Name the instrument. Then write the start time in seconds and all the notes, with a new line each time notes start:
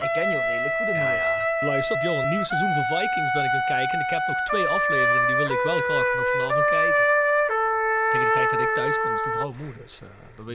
trumpet
0.00 E5
2.49 F#5
4.49 D5
5.49 B4
6.49 D5
7.49 A4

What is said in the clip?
Ik ken jou redelijk goed inmiddels. Ja, Luister, Bjorn, nieuw seizoen van Vikings ben ik aan het kijken. En ik heb nog twee afleveringen, die wil ik wel graag nog vanavond kijken. Tegen de tijd dat ik thuis kom is de vrouw moe, dus eh, dat weet